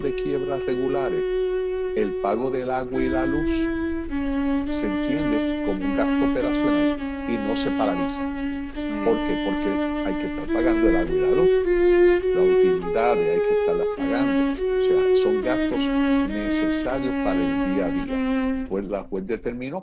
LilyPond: \new Staff \with { instrumentName = "viola" } { \time 4/4 \tempo 4 = 103 fis'1~ | fis'4 e'2 cis'4 | d'2 cis'4 d'4 | cis'2. d'4~ |
d'2 e'4 fis'4 | f'4 fis'4 gis'2 | cis'4 fis'4. dis'8 cis'4 | dis'4 cis'2 c'4 | }